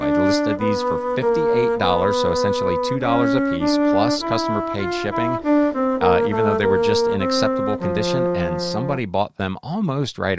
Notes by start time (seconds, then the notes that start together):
0.00 D4
0.58 B3
1.21 A#3
1.78 B3
2.99 C#4
3.59 D4
4.19 E4
4.78 F4
5.11 E4
5.43 D4
5.73 C4
5.99 A#3
6.30 A3
6.61 A#3
7.18 C4
7.79 F3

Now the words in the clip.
I listed these for $58, so essentially $2 a piece plus customer paid shipping uh, even though they were just in acceptable condition, and somebody bought them almost right